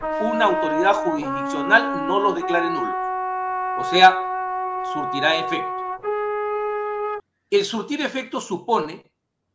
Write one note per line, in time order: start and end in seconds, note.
0.01 1.21 D#4
1.23 2.40 C#4
2.40 6.00 F#4
6.03 7.20 G#4